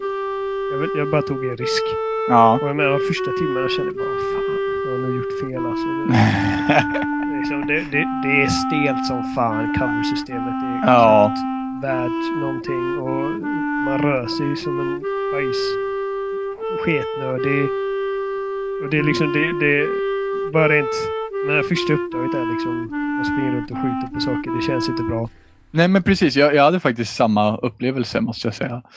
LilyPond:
\new Staff \with { instrumentName = "clarinet" } { \time 4/4 \tempo 4 = 76 g'2 a'4. g'8 | fis'4 g'2 e'4 | d'2 c'2 | d'4 c'2 e'4 |
f'8 e'8 d'4 e'8 f'8 g'4~ | g'4 a'4 g'2 | f'4 g'4 a'4 g'8 f'8 | e'4 d'4 c'8 d'8 e'4 | }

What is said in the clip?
jag, jag bara tog en risk. Ja. Och jag menar, de första timmarna kände jag bara, Åh, fan, jag har nog gjort fel alltså. Det, liksom, det, det, det, är stelt som fan, coversystemet. Det är ja. värt någonting och man rör sig som en bajs sketnödig och det är liksom, det, det bara rent, men första uppdraget är liksom, man springer runt och skjuter på saker, det känns inte bra. Nej men precis, jag, jag hade faktiskt samma upplevelse måste jag säga.